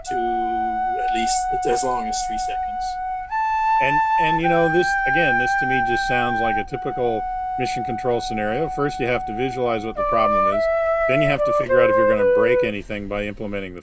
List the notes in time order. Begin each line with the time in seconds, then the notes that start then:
0.00 F#5
3.29 A5
4.42 G5
6.63 F#5
9.96 D5
10.51 E5
11.37 D5
11.68 C5
12.16 B4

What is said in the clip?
to at least as long as three seconds. And and you know this again, this to me just sounds like a typical mission control scenario. First, you have to visualize what the problem is. Then you have to figure out if you're going to break anything by implementing the